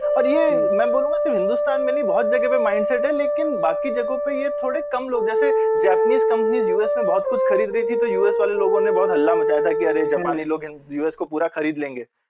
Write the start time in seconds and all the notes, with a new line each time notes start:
0.00 D5
5.12 A4
6.81 D5
7.24 C5
7.69 A#4
8.53 A4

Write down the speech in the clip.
और ये हम्म। मैं बोलूँगा सिर्फ़ हिंदुस्तान में नहीं बहुत जगह पे माइंडसेट है लेकिन बाकी जगहों पे ये थोड़े कम लोग जैसे जापानीज कंपनीज़ यूएस में बहुत कुछ खरीद रही थी तो यूएस वाले लोगों ने बहुत हल्ला मचाया था कि अरे जापानी हम्म। लोग यूएस को पूरा खरीद लेंगे